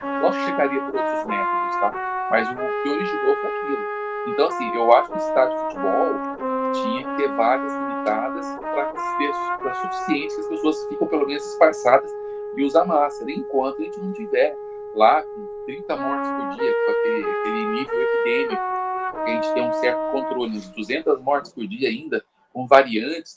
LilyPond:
\new Staff \with { instrumentName = "trombone" } { \time 4/4 \tempo 4 = 94 cis'4. dis'8 f'4 fis'4 | gis'2. f'4 | dis'4 cis'4 c'4 cis'4~ | cis'4. dis'8 f'4 fis'4 |
gis'1~ | gis'1~ | gis'4 cis'4 ais'4 gis'4 | ais'4 fis'4 dis'2 | }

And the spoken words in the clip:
Lógico que chegaria por outros métodos, tá? Mas o que originou foi aquilo. Então, assim, eu acho que estádio de futebol tinha que ter vagas limitadas para ser suficiente que as pessoas ficam pelo menos disfarçadas e usar máscara, enquanto a gente não tiver lá com 30 mortes por dia, com aquele, aquele nível epidêmico, que a gente tem um certo controle, uns 200 mortes por dia ainda, com variantes